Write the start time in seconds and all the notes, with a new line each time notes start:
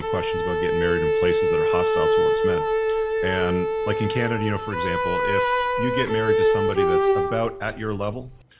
0.00 A4
4.72 B4
6.08 A4
6.74 G4